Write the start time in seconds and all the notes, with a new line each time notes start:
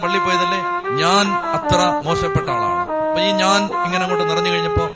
0.02 F4
0.83 G4
1.25 F4
1.43 E4
1.62 D4
2.08 G4
2.47 F4
2.87 D#4
3.72 F4
3.90 F#4
4.08 G#4